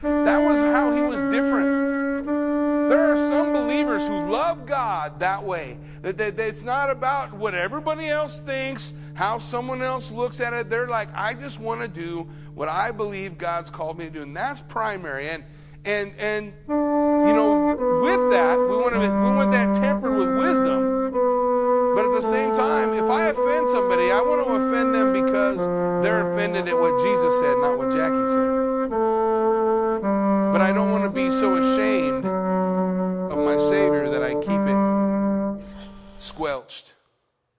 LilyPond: \new Staff \with { instrumentName = "bassoon" } { \time 4/4 \tempo 4 = 54 d'4 cis'4 d'2 | d1~ | d1~ | d2. d'4 |
b4 g4 c'4 b4 | a4 b4 c'4 f4 | b4 c'4 a4 g4 | c'4 fis4 d4 g4 | }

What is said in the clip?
that was how he was different. There are some believers who love God that way. That, that, that, it's not about what everybody else thinks, how someone else looks at it. They're like, I just want to do what I believe God's called me to do. And that's primary. And, and, and, you know, with that, we want, to, we want that tempered with wisdom. But at the same time, if I offend somebody, I want to offend them because they're offended at what Jesus said, not what Jackie said. But I don't want to be so ashamed of my Savior that I keep it squelched.